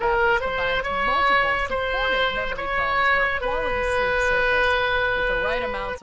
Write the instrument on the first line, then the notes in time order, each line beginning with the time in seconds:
oboe
0.00 A#4
0.40 C5
0.83 C#5
1.69 C5
2.57 C#5
3.41 B4